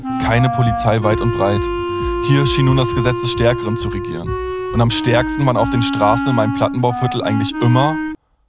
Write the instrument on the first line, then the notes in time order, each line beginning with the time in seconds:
clarinet
0.00 C4
0.32 A#3
0.98 F4
4.22 F#4
4.86 D#4
5.52 C#4
6.84 B3
7.19 C#4
7.49 D#4